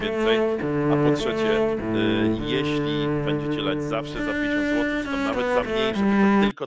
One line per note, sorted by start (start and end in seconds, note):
0.00 0.58 A3
0.62 1.19 D3
1.19 1.78 A3
1.80 2.38 A2
2.38 4.16 D3
4.16 5.05 D4
5.05 5.33 C#4
5.33 5.63 B3
5.65 5.94 A3
5.94 6.51 G3